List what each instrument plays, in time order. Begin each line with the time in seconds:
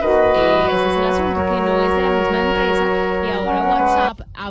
0.00 bassoon D#3, saxophone F#4, oboe B4, flute D#5
0.34 bassoon E3
0.67 bassoon F#3, flute C#5
1.37 oboe A#4
3.40 saxophone C#4, flute F#5
3.77 bassoon G#3, oboe B4